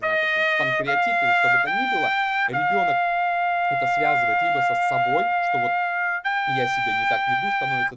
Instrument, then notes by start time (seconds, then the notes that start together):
trumpet
0.02 D#5
0.86 F5
1.66 G5
2.52 F5
6.23 G5